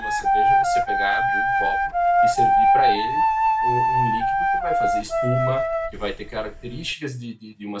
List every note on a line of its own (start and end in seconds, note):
0.00 0.21 G#5
0.23 0.63 G5
0.63 0.84 F5
0.85 1.90 G5
1.91 2.33 F5
2.35 2.94 G5
2.94 4.20 A5
4.20 4.60 G5
4.60 5.02 F5
5.09 5.93 E5